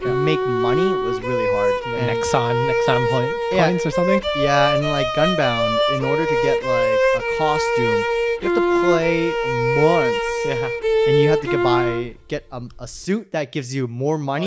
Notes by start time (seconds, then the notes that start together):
0.00 F#4
1.22 B4
1.81 A#4
3.91 C5
4.22 D5
4.81 D#5
5.41 D5
6.00 A#4
6.62 C5
7.19 A#4
8.42 F4
9.00 A#4
10.82 A4
11.45 F4